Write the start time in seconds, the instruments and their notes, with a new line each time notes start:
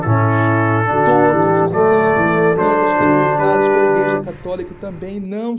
0.00 tuba A2, trombone C#4, horn E4, trumpet A4
0.85 tuba D3, trombone D4, horn F#4
1.29 tuba E3, horn G4
1.70 tuba F#3, trombone A3, horn A4, trumpet D5
2.16 tuba E3
2.55 tuba F#3, trombone D4, trumpet C5
2.95 tuba D3, horn F#4
3.38 tuba G3, horn G4, trumpet B4